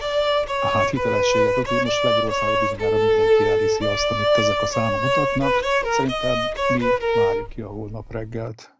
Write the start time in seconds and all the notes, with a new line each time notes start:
0.00 D5
0.47 C#5
0.96 B4
1.65 C#5
1.85 D5
2.29 C#5
2.79 A4
3.80 D5
4.71 C#5
5.41 B4
5.62 C#5
5.83 A#4
6.08 D#5
6.56 C#5
6.80 B4
7.00 A#4